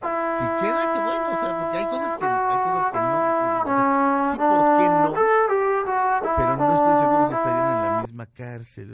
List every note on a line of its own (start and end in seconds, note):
0.03 2.21 E4
2.21 2.93 F#4
2.93 3.65 E4
3.65 4.37 C#4
4.37 5.11 D4
5.16 5.48 A4
5.48 5.85 G4
5.85 6.22 F#4
6.23 6.58 E4
6.58 7.30 D4
7.30 8.04 E4